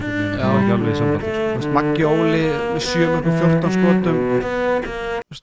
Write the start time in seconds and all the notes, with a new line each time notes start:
0.00 D4
0.41 G3
0.79 D3
1.21 A3
1.60 D3
2.02 A3
2.40 A#3
2.84 B3
3.23 E3
3.64 F#3
4.02 B2
4.41 B3
4.85 A#3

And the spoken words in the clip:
einhvern veginn, hann var ekki alveg í sambandi sko. Maggi Óli með 7 mörg og 14 skotum